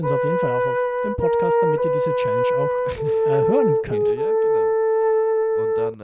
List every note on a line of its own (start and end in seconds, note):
0.01 1.19 B4
1.19 1.77 A#4
1.77 2.96 B4
2.96 3.85 A4
3.87 4.16 G#4
4.16 5.94 A4